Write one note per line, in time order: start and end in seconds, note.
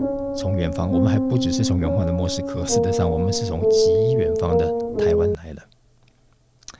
0.00 0.90 C#4
0.90 1.79 C4
1.81 2.69 C#4
2.69 3.58 A#3
3.60 4.48 A3
4.48 4.93 A#3
4.94 5.35 G#3